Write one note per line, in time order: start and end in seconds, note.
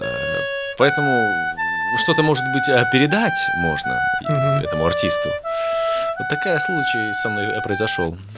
0.00 0.77 C#5
0.78 1.55 F#5
1.56 2.33 A5
2.34 3.07 F#5
3.07 3.83 G5
3.83 4.21 F#5
4.23 4.62 E5
4.63 5.40 D5
5.43 6.15 E5
6.15 7.67 F#5
7.67 8.06 G5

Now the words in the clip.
э, Поэтому что-то, может быть, э, передать можно и- этому артисту. Вот такая случай со мной э, произошел.